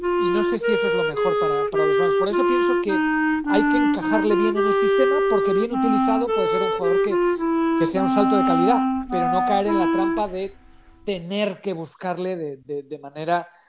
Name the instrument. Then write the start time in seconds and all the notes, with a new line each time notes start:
clarinet
0.00 F4
0.60 A#4
1.13 G#4
1.72 G4
2.29 F4
2.85 D#4
3.42 D4
3.98 D#4
4.27 F4
4.53 G4
5.68 C4
6.25 A4
6.81 G4
7.09 F4
7.36 E4
7.92 C4
9.06 B3
9.64 E4